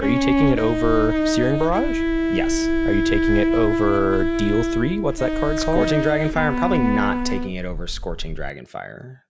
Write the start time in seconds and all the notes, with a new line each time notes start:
0.00 C#4
0.56 D#4
1.72 E4
5.18 D#4
6.34 B3